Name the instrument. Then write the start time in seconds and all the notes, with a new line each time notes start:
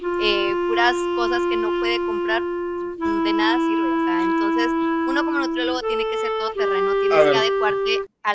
clarinet
0.00 F4
2.98 E4
5.79 A4
6.55 G4